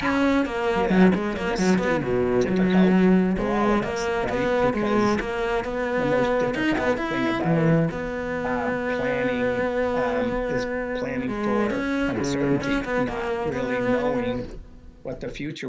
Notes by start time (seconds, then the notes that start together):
0.01 C#4
0.45 A#3
0.89 F#3
1.14 G#3
1.36 A#3
1.58 F#3
1.78 B3
2.03 B2
2.46 F#3
3.38 G#3
3.83 A#3
4.29 B3
4.73 G#3
5.19 A#3
5.64 B3
6.54 D#4
6.78 B3
6.97 E4
7.44 E3
7.91 B3
11.28 G#3
11.70 C#4
12.20 C#3
12.61 C#4
12.84 B3
13.08 A#3
13.53 B3